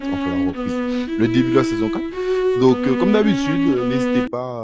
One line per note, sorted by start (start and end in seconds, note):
0.00 0.53 C#4
0.54 1.07 B3
1.07 2.12 E4
2.12 2.66 F#4
2.69 3.21 B3
3.21 3.75 C#4
3.77 4.27 B3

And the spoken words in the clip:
Enfin, la reprise, le début de la saison 4. Donc, comme d'habitude, n'hésitez pas